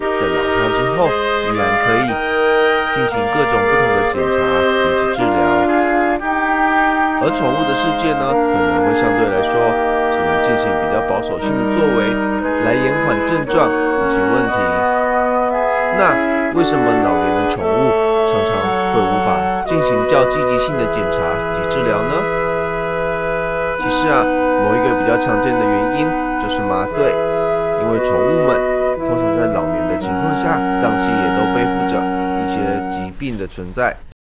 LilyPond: <<
  \new Staff \with { instrumentName = "flute" } { \time 4/4 \tempo 4 = 58 dis''4. f''8 g''4 f''4 | dis''4 f''4 g''4 f''4~ | f''4 dis''2. | b'4 cis''4 dis''4 e''4 |
fis''4 e''4 fis''4 dis''4 | e''2. fis''4~ | fis''2 e''4 dis''4 | e''4 fis''2. | }
  \new Staff \with { instrumentName = "oboe" } { \time 4/4 ais'4 c''8 d''8 dis''4 d''4 | c''4 ais'8 gis'8 g'4 c''4 | ais'8 gis'8 g'2 ais'4 | gis'4 fis'2 gis'4 |
a'8 b'8 cis''2 b'4~ | b'1~ | b'1~ | b'4 ais'2. | }
  \new Staff \with { instrumentName = "clarinet" } { \time 4/4 g'4 gis'4 ais'4. gis'8 | g'4 f'4 dis'2 | d'4 ais2 dis'4~ | dis'8 e'8 dis'8 cis'8 b4. e'8 |
fis'8 gis'8 a'2 fis'4 | gis'2. dis'4~ | dis'2 gis'4 fis'4 | e'8 dis'8 cis'2. | }
  \new Staff \with { instrumentName = "bassoon" } { \time 4/4 dis'4 gis4 dis4 ais4 | c'4 d'4 dis'4 gis4 | ais4 dis2 g4 | gis4 ais4 b4. cis'8 |
d'4 a4 fis4 b4 | e2. b4~ | b2 e4 b4 | e4 fis2. | }
>>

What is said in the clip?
在老化之后依然可以进行各种不同的检查以及治疗。而宠物的世界呢，可能会相对来说只能进行比较保守性的作为，来延缓症状以及问题。那为什么老年的宠物常常会无法进行较积极性的检查以及治疗呢？其实啊，某一个比较常见的原因就是麻醉，因为宠物们通常在老年的情况下，脏器也都背负着一些疾病的存在，